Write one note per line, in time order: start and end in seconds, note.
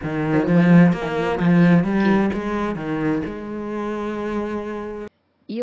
0.03 0.47 D#3
0.47 0.93 F3
0.93 1.39 A#3
1.39 1.84 F3
1.84 2.30 G3
2.33 2.75 G#3
2.75 3.22 D#3
3.25 5.08 G#3